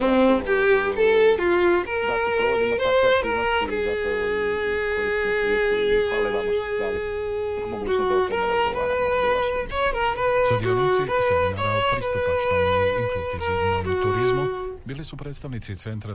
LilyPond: \new Staff \with { instrumentName = "violin" } { \time 4/4 \tempo 4 = 130 c'4 g'4 a'4 f'4 | ais'2 c''4 ais'4 | gis'1~ | gis'1~ |
gis'4 fis'4 ais'4 b'4~ | b'4 cis''8 ais'8 b'4 fis'4 | b'4 cis''4 b'2~ | b'4 ais'4 fis'2 | }